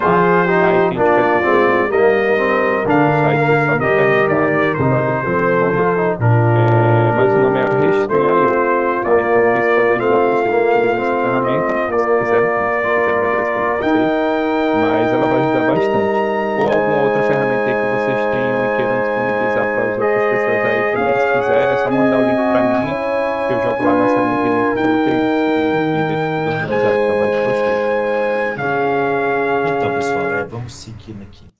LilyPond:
<<
  \new Staff \with { instrumentName = "trumpet" } { \time 4/4 \tempo 4 = 63 c''4 d''4 dis''4 f''4 | dis''8 d''8 c''4. ais'4.~ | ais'8 c''4 d''4 f''4. | dis''8 d''2 g''4.~ |
g''8 ais''4 gis''2~ gis''8~ | gis''4 dis''4 f''8 fis''8 gis''4~ | gis''2 g''2 | gis''2 f''2 | }
  \new Staff \with { instrumentName = "horn" } { \time 4/4 gis'8 g'8 f'4 ais'2~ | ais'4. a'4 f'4 g'8~ | g'8 f'2.~ f'8~ | f'4. ais'2~ ais'8~ |
ais'4. c''2~ c''8~ | c''2 cis''4 dis''4 | cis''4 b'8 ais'2~ ais'8 | c''2 gis'2 | }
  \new Staff \with { instrumentName = "trombone" } { \time 4/4 f'8 dis'8 d'8 c'8 ais8 c'8 d'8 ais8 | g'4 dis'8 c'8 f'16 dis'16 d'4.~ | d'8 c'4 ais4 c'8 ais8 c'8~ | c'8 ais4 f'4 dis'4.~ |
dis'1~ | dis'4 gis'2~ gis'8 fis'8 | e'4 f'4 dis'2~ | dis'2 cis'2 | }
  \new Staff \with { instrumentName = "tuba" } { \time 4/4 f4 ais8 gis8 g4 d4 | g8 dis8 c8 f4 ais,4 g8~ | g8 a4 ais4 a4.~ | a8 ais2 dis'4.~ |
dis'8 g4 gis2~ gis8~ | gis2 cis'4 c'4 | cis'4 d'4 dis'4 dis4 | gis2 cis2 | }
>>